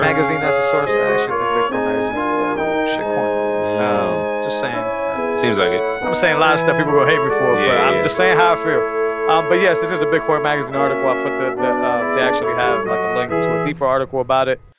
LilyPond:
<<
  \new Staff \with { instrumentName = "trumpet" } { \time 4/4 \tempo 4 = 140 f''2 dis''4 cis''4 | gis''2 g''4 gis''4~ | gis''1~ | gis''4 fis''2 gis''4 |
cis''4 d''4 e''4 cis''4~ | cis''1~ | cis''4 e''2 d''4~ | d''4 cis''4 dis''4 e''4 | }
  \new Staff \with { instrumentName = "horn" } { \time 4/4 gis'4 cis''4 c''4 ais'4 | gis'4 ais'2 c''4~ | c''2. cis''4 | gis'4 cis''4 b'2 |
a'2 b'4 a'4~ | a'1~ | a'4 fis'2. | gis'4 a'2 b'4 | }
  \new Staff \with { instrumentName = "trombone" } { \time 4/4 cis'4 gis'4. fis'8 f'4 | dis'4 f'4 dis'2~ | dis'2. e'4~ | e'2 dis'4 e'4~ |
e'4 fis'4 e'2~ | e'1~ | e'4 cis'2 d'4 | e'8 d'8 e'4 fis'4 gis'4 | }
  \new Staff \with { instrumentName = "tuba" } { \time 4/4 cis4 cis'4 gis4 ais4 | c'4 d'4 dis'4 gis4~ | gis2. cis'4 | b4 a4 b4 e4 |
a4 gis8 fis8 gis4 a4~ | a1~ | a4 ais2 b4~ | b4 a8 g8 fis4 e4 | }
>>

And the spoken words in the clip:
Magazine as a source. I actually think Bitcoin Magazine's a little shitcoinery. Mm. Um, just saying. Uh, Seems like it. I'm saying a lot of stuff people gonna hate me for, but I'm yeah. just saying how I feel. Um, but yes, this is a Bitcoin Magazine article. I put the the um, they actually have like a link to a deeper article about it.